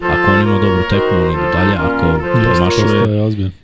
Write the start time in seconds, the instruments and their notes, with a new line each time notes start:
0.00 bassoon F3, clarinet F4, oboe A4, flute C5
0.43 bassoon A#3, oboe A#4, flute C#5
0.89 bassoon D#3, clarinet F#4, flute C5
1.32 bassoon F3, clarinet F4, oboe A4
1.54 clarinet D#4
1.74 bassoon A#2, clarinet C#4, oboe F4, flute A#4
2.18 bassoon F3, clarinet F4, oboe A4, flute C5
2.63 bassoon A#3, oboe A#4, flute C#5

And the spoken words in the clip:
Ako on ima dobru tekmu, oni idu dalje. Ako Jeste, promašuje...